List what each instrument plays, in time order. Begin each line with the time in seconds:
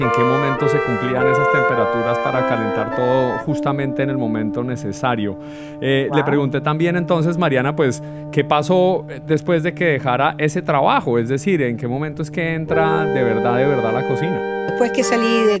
0.00 tuba A#3, trombone F4, horn A#4, trumpet D5
0.57 tuba A3, trombone G4, trumpet E5
0.86 tuba G3
1.17 tuba A3, trombone F4, horn C5, trumpet F5
1.71 tuba A#3, horn D5, trumpet G5
2.28 tuba C4, trombone E4, horn C5
2.60 horn A#4
2.89 tuba C#4, horn A4, trumpet A5
3.44 tuba D4, trombone D4, trumpet F#5
4.60 tuba D3
12.66 tuba G3, horn A#4, trumpet G5
15.00 trombone G4, trumpet D5